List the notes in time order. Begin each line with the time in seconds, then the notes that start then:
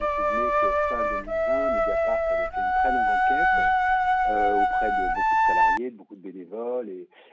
0.00 D5
1.26 E5
2.49 F#5
5.14 A5